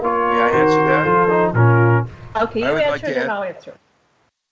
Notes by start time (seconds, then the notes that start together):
0.00 A#3 F4 A#4 C#5
0.51 D#3 F#4 C5
1.02 F3 F4 A4
1.29 D#4
1.53 A#2 C#4 F4 A#4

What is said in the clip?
may I answer that? Okay, I you would answer like to and then I'll answer.